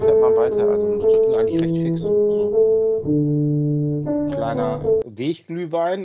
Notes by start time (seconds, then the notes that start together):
0.00 A3
0.50 G#3
1.01 A3
1.50 E3
2.02 G#3
2.52 A3
3.04 D3
4.05 D4
4.29 C#4
4.54 B3
4.83 A3